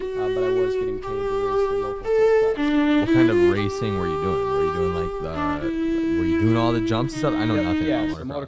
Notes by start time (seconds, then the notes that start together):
0.00 F#4
1.02 G4
2.04 A4
2.56 D4
3.06 E4
3.29 F4
3.56 G4
5.34 D4
5.61 E4
7.12 D#4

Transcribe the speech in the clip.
uh, but I was getting paid to race the local pro class. What kind of racing were you doing? Were you doing like the, were you doing all the jumps and stuff? I know Yep, nothing yeah, about so motocross.